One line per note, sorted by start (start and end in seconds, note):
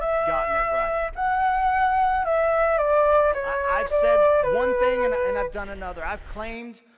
0.00 1.10 E5
1.15 2.24 F#5
2.24 2.77 E5
2.77 3.33 D5
3.34 3.89 C#5
3.90 4.42 D5
4.42 5.52 B4